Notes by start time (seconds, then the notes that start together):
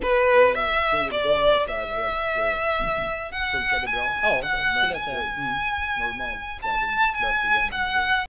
0.02 B4
0.54 E5
1.11 D5
1.67 E5
3.31 F#5
3.86 G#5
4.42 F#5
4.94 G#5
6.62 A5
7.14 G#5
7.71 F#5